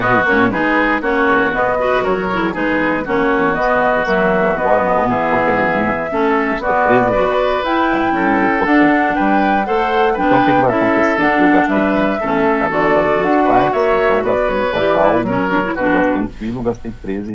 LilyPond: <<
  \new Staff \with { instrumentName = "flute" } { \time 4/4 \tempo 4 = 118 dis''8 cis''8 b'4 cis''4 dis''4 | cis''4 b'4 cis''4 dis''4 | e''4 dis''4 e''2~ | e''4 d''2 g''4~ |
g''4 fis''4 g''4 fis''4 | g''4 e''4 fis''4 e''4~ | e''4 d''4 fis''4 e''4 | d''8 cis''8 d''4 cis''4 b'4 | }
  \new Staff \with { instrumentName = "oboe" } { \time 4/4 fis'4 gis'4 fis'4. b'8 | ais'4 gis'4 fis'2~ | fis'2 gis'2 | a'4 fis'4 b'2 |
a'2 b'4 c''4 | b'4 a'2 b'4 | a'2~ a'8 b'8 cis''4 | b'2 ais'4 fis'4 | }
  \new Staff \with { instrumentName = "clarinet" } { \time 4/4 b8 cis'8 dis'4 cis'4 b8 fis'8~ | fis'8 e'8 dis'4 cis'4 b4 | fis4 b2. | cis'4 b4 fis'4 e'4~ |
e'4 d'2 a'4 | d'4 e'4 d'2 | cis'4 fis'2.~ | fis'4 g'8 e'8 cis'8 d'16 e'16 d'4 | }
  \new Staff \with { instrumentName = "bassoon" } { \time 4/4 b8 ais8 gis4 ais4 b4 | fis4 gis4 ais4 b4 | ais4 b4 e2 | a4 b2 e'4 |
cis'4 d'4 g4 a4 | b4 cis'4 d'4 g4 | a4 d4 d'4 ais4 | b4 e4 fis4 b,4 | }
>>